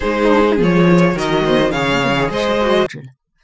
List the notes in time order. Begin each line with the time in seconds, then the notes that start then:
0.00 G#3 D#4 G#4 C5
0.58 F3 F4 C#5
1.14 D#3 F#4 A#4 D#5
1.45 C5
1.71 C#3 G#4 C#5 F5
2.29 G#3 C5 D#5
2.61 F#4